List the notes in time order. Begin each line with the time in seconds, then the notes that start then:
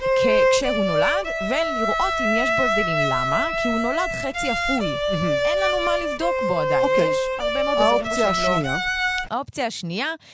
0.00 C5
0.63 D5
1.24 E5
4.33 F5
4.79 D5
6.19 C5
7.39 D5
8.04 E5
8.63 F#5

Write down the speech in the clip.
כשהוא נולד, ולראות אם יש בו הבדלים. למה? כי הוא נולד חצי אפוי. Mm-hmm. אין לנו מה לבדוק בו עדיין. Okay. אוקיי. יש הרבה מאוד אזורים בו שהם לא... האופציה השנייה. האופציה השנייה,